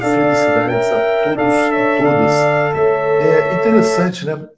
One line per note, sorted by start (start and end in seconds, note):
0.00 0.67 D4
0.00 0.70 A4
0.00 0.69 D5
0.00 0.68 F5
0.67 1.35 C#4
0.67 1.36 A#4
0.67 1.35 E5
0.67 1.36 G5
1.35 2.05 D4
1.35 4.08 A4
1.35 1.69 D5
1.35 1.71 F5
1.71 2.02 C#5
1.71 2.05 E5
2.02 2.73 D3
2.02 2.70 D5
2.02 2.73 F5
2.74 4.08 A3
2.74 4.08 C#5
2.74 4.08 E5